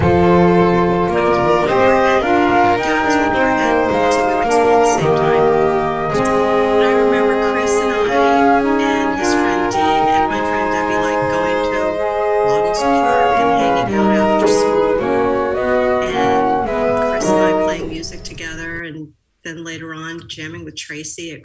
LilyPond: <<
  \new Staff \with { instrumentName = "flute" } { \time 4/4 \tempo 4 = 108 c''2 d''4 dis''4 | f''4 g''2 f''4~ | f''4 dis''2.~ | dis''2~ dis''8 f''4 gis''8~ |
gis''4. g''4 gis''4.~ | gis''4 dis''2 f''4~ | f''4 dis''4 b'4 cis''4 | dis''4 fis''4 e''4 dis''4 | }
  \new Staff \with { instrumentName = "violin" } { \time 4/4 a'2 ais'4 c''4 | ais'2 c''2 | ais'4 g'2 gis'4~ | gis'1~ |
gis'8 ais'2 c''4.~ | c''2. cis''4~ | cis''8 b'8 ais'4 gis'4 fis'4~ | fis'2 b'4 ais'4 | }
  \new Staff \with { instrumentName = "saxophone" } { \time 4/4 f'2. g'4 | f'4 dis'2. | d'4 ais2 c'4~ | c'2~ c'8 cis'4 dis'8~ |
dis'8 f'4 dis'2~ dis'8~ | dis'4. gis'2~ gis'8 | cis'4 dis'2 cis'4 | b4 cis'4 b4 dis'4 | }
  \new Staff \with { instrumentName = "double bass" } { \time 4/4 f2 ais4 c'4 | d'4 dis'8 d'8 c'8 ais8 gis4 | ais4 dis2 gis4~ | gis2~ gis8 cis'4.~ |
cis'8 d'4 dis'4 gis4.~ | gis2. cis'8 b8 | ais8 gis8 g4 gis4 ais4 | b4 ais4 gis4 fis4 | }
>>